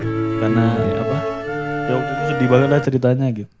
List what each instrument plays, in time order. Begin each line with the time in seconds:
0.00 tuba A2, cello C#4, viola E4, clarinet A4
0.72 tuba A3, viola A4, clarinet E5
1.41 tuba D3, cello D4, clarinet F5
2.15 tuba A#3, viola A#4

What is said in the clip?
Karena Hmm. iya. apa? Ya waktu itu sedih banget lah ceritanya gitu.